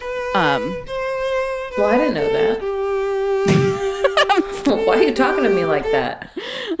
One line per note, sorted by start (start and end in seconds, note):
0.00 0.84 B4
0.86 1.71 C5
1.71 2.14 B4
2.17 2.60 A4
2.60 4.73 G4
4.73 5.15 A4
5.15 5.80 G4
5.82 6.04 A4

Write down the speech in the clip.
Um, Well, I didn't know that. Why are you talking to me like that?